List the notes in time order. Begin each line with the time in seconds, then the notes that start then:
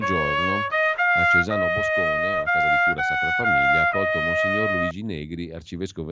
0.00 C#5
0.70 D#5
0.97 F5
1.49 D#5
2.46 F5
2.97 F#5
3.43 F5
3.92 D#5